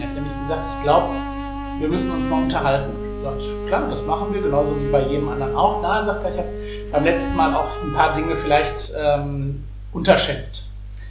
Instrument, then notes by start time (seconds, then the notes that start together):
viola
0.00 C#4
1.91 C4
2.56 G#3
6.93 C#4
7.57 G#4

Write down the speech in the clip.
Er hat nämlich gesagt, ich glaube, wir müssen uns mal unterhalten. Sagt, klar, das machen wir, genauso wie bei jedem anderen auch. Na, sagt er, ich habe beim letzten Mal auch ein paar Dinge vielleicht ähm, unterschätzt.